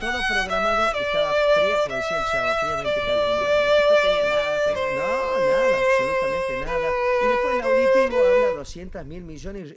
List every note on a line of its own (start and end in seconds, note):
0.00 0.48 F#5
0.49 0.93 E5
0.93 1.88 D5
1.89 2.84 E5
2.84 4.74 D5
4.74 6.65 C5
6.66 7.61 B4
7.62 8.10 C5
8.10 8.58 B4